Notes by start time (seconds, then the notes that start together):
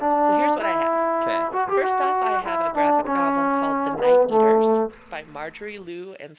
0.00 D4
0.60 E4
1.52 F#4
1.68 G4
1.82 F#4
2.44 E4
2.74 D4
3.06 C#4
3.99 B3
4.28 A3